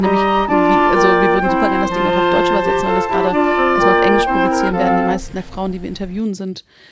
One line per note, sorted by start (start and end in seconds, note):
0.00 0.47 G3
0.00 0.48 G4
0.00 0.48 D#5
0.00 0.47 A#5
0.47 0.92 D4
0.47 1.43 F4
0.47 1.42 D5
0.47 0.94 A5
0.92 1.40 A#3
0.92 1.89 G5
1.42 1.89 C4
1.42 1.90 E4
1.42 3.31 C5
1.89 2.83 F3
1.89 2.61 F4
1.89 3.77 A5
2.61 2.85 G4
2.83 3.06 F4
2.83 3.09 A4
3.08 3.30 E4
3.08 3.31 G4
3.30 3.54 D4
3.30 4.25 F4
3.30 4.25 D5
3.56 3.79 C4
3.77 4.26 A#3
3.77 4.71 G5
4.25 4.72 C4
4.25 4.73 E4
4.25 4.49 C5
4.50 4.72 A#4
4.71 5.19 F3
4.71 5.20 C4
4.71 5.19 A4
4.71 5.18 F5